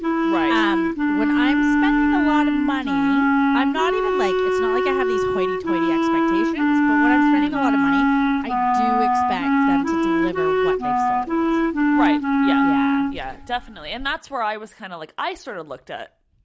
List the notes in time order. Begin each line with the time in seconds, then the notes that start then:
0.00 E4
0.95 D4
2.83 C#4
3.75 F#4
5.63 E4
6.55 D4
7.50 C#4
8.46 B3
9.39 C#4
9.83 E4
10.32 F#4
10.78 B3
11.26 E4
11.73 D4
12.20 C#4